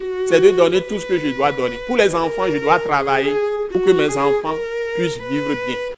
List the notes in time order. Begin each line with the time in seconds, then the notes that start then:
0.00 F#4
0.73 B4
2.22 A#4
2.94 G#4
3.70 F#4
4.07 G#4
4.45 A#4
5.19 B4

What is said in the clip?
c'est de donner tout ce que je dois donner. Pour les enfants, je dois travailler pour que mes enfants puissent vivre bien.